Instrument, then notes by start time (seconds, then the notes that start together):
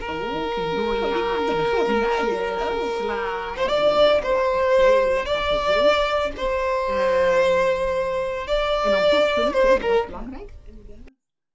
violin
0.00 A#4
3.56 C5
3.68 D5
4.22 C5
5.25 D5
6.36 C5
8.47 D5
9.53 C5
9.81 A#4